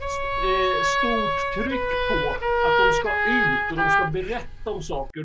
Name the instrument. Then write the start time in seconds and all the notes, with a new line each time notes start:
oboe
0.00 C#5
1.70 B4
2.40 A#4
3.04 G#4
3.76 G4